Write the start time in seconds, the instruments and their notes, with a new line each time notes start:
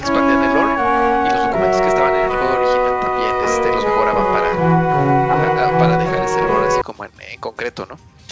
0.00 double bass C#4, saxophone E4, flute C#5 G#5
0.76 double bass A#3, saxophone C#4, flute F#5
1.52 double bass F#3, saxophone F#4, flute A#4 E5
2.27 double bass B3, flute B4 D#5
3.45 double bass A#3
3.80 double bass G#3, saxophone G#4
4.17 double bass F#3
4.56 double bass E3, saxophone F#4, flute F#5
4.93 double bass C#3
5.35 double bass D#3
5.70 double bass E3
6.05 double bass F#3, flute A#4 C#5
6.46 double bass G#3, flute B4